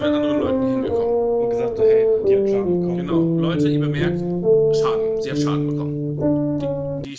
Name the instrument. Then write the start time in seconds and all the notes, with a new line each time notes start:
tuba
0.00 D4
0.44 C4
0.88 A#3
1.77 A3
2.23 G3
2.64 F3
3.09 E3
3.52 D3
3.99 F3
4.42 A3
5.29 D3
6.20 D4
6.58 C#4